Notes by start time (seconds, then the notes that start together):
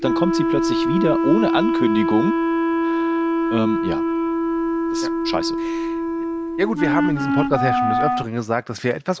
0.00 E4
6.75 D4
7.12 C#4
7.50 B3